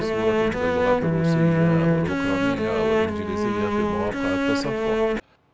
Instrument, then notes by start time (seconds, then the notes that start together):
cello
0.00 A3
0.53 B3
1.02 E3
2.07 C#4
2.57 A3
3.08 G#3
4.12 C#4
4.64 A3